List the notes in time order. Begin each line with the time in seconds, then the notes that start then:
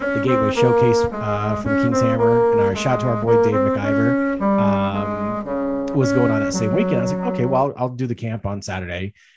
0.00 C#4
0.26 C4
0.55 A#3
1.11 G#3
1.64 C#4
1.91 C4
2.17 A#3
2.73 G#3
3.26 A#3
3.51 C4
3.82 C#4
4.39 G3
4.92 G#3
5.43 C#3
5.98 C#4
6.53 F#3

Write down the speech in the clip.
The Gateway Showcase uh, from King's Hammer, and our shout to our boy Dave McIver um, was going on that same weekend. I was like, okay, well, I'll, I'll do the camp on Saturday,